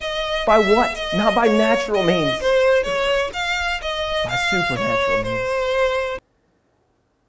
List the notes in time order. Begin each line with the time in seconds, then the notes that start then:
0.00 D#5
0.48 E5
0.95 D#5
1.42 C#5
1.94 D#5
2.40 C5
2.83 C#5
3.33 F5
3.81 D#5
4.29 F5
4.76 C#5
5.23 C5